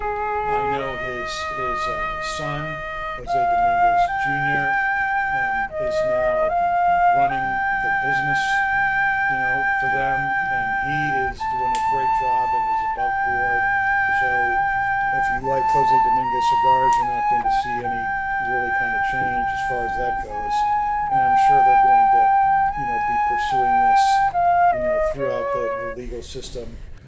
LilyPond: \new Staff \with { instrumentName = "flute" } { \time 4/4 \tempo 4 = 74 gis'4 dis''2. | f''4 g''2 dis''4 | f''4 g''2.~ | g''2 a''2 |
g''2. a''4 | ais''4 gis''8 g''16 gis''16 g''2~ | g''4 gis''4 g''2 | gis''4 g''4 f''8 dis''8 cis''4 | }